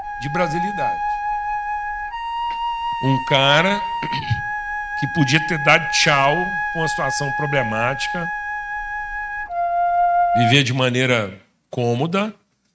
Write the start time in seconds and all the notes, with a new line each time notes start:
0.00 G#5
2.10 A#5
4.21 G#5
9.47 F5